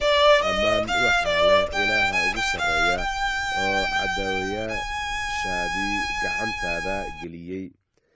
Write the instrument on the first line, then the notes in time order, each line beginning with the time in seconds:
violin
0.00 D5
0.41 D#5
0.87 F5
1.24 D5
1.72 G5
2.12 G#5
2.36 G5
2.58 F5
2.97 G5
4.68 G#5